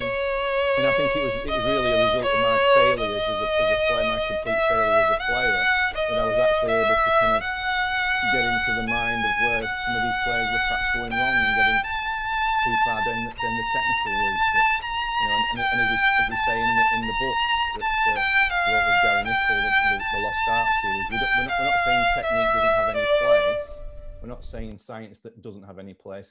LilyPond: \new Staff \with { instrumentName = "violin" } { \time 4/4 \tempo 4 = 81 cis''2 dis''4 cis''4 | dis''2 e''4 fis''4 | dis''4 e''4 fis''2 | gis''4 fis''2 g''4 |
a''2 ais''4 a''4 | ais''4 g''4 a''4 ais''4 | a''8 g''8 f''4 g''4 a''4~ | a''8 g''8 f''4 e''4 d''4 | }